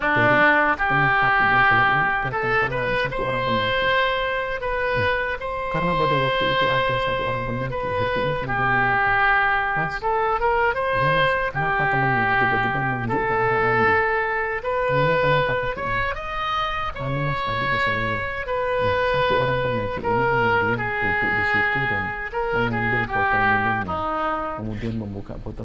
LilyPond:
\new Staff \with { instrumentName = "oboe" } { \time 4/4 \tempo 4 = 78 d'4 g'2 a'8 b'8 | c''2 b'4 c''4~ | c''2 b'4 g'4~ | g'4 a'8 ais'8 c''4 g'4~ |
g'4 a'2 b'4~ | b'8 cis''8 dis''4 cis''2 | b'2 ais'4 gis'4~ | gis'4 ais'8 gis'8 g'4 dis'4 | }